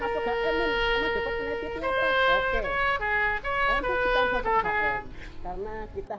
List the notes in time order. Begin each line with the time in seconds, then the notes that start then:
0.00 A#4
1.82 C5
2.62 C#5
2.99 G#4
3.43 C#5
3.82 B4
4.43 A4
4.63 G#4